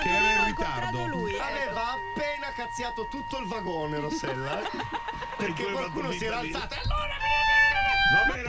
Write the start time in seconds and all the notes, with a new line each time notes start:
0.00 A5
0.52 A#5
7.19 A5
7.74 G5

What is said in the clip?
Che Torino, in ho incontrato ritardo. lui. ecco. Aveva appena cazziato tutto il vagone, Rossella. perché qualcuno si era alzato. E allora Va bene,